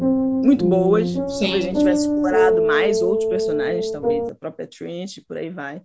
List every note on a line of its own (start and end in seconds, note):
0.00 0.57 C4
0.58 1.14 F3
1.14 1.71 C#4
1.74 2.30 D4
2.30 4.02 A3
4.03 4.29 A#3